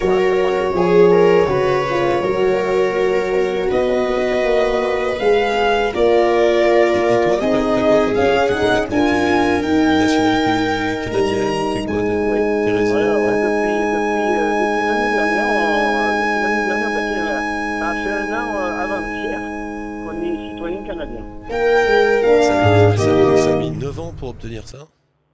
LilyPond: <<
  \new Staff \with { instrumentName = "violin" } { \time 4/4 \tempo 4 = 81 cis''1~ | cis''4 dis''2 f''4 | d''2 dis''4 f''8 fis''8 | gis''4 g''2 ais''4 |
gis''1~ | gis''1~ | gis''1~ | gis''4 g''4 f''4 dis''4 | }
  \new Staff \with { instrumentName = "viola" } { \time 4/4 ais'4 gis'8 ais'8 b'4 ais'4~ | ais'4 b'2. | ais'2 gis'2 | ais'1 |
c''1~ | c''1~ | c''1~ | c''4 ais'4. gis'8 g'4 | }
  \new Staff \with { instrumentName = "horn" } { \time 4/4 fis'4 gis'4 fis'8 f'8 fis'4~ | fis'2. gis'4 | f'2 dis'4 cis'8 dis'8 | f'4 dis'2.~ |
dis'1~ | dis'1~ | dis'1~ | dis'2 d'4 ais4 | }
  \new Staff \with { instrumentName = "tuba" } { \time 4/4 fis4 f4 cis4 fis4~ | fis4 b4 ais4 gis4 | ais2 c'4 cis'4 | d'4 dis'2 g4 |
gis1~ | gis1~ | gis1~ | gis4 ais8 gis8 ais8 gis,8 dis4 | }
>>